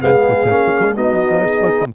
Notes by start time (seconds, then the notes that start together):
0.00 G#3 B3 G#4 F5
0.49 A#3 C#4
0.95 B3 D#4 F#4 D#5
1.40 G#4